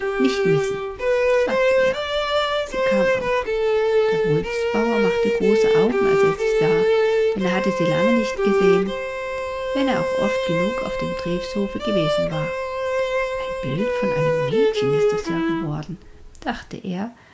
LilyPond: \new Staff \with { instrumentName = "violin" } { \time 4/4 \tempo 4 = 122 g'2 b'4 c''4 | d''4. c''4 b'8 a'4~ | a'4 ais'2 a'4 | g'4 a'2 c''4~ |
c''4 g'4 c''2~ | c''1 | d''4 c''2. | b'4. a'8 gis'4 e'4 | }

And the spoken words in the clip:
nicht missen, sagte er. Sie kam auch. Der Wolfsbauer machte große Augen, als er sie sah, denn er hatte sie lange nicht gesehen, wenn er auch oft genug auf dem Trevshofe gewesen war. Ein Bild von einem Mädchen ist das ja geworden, dachte er,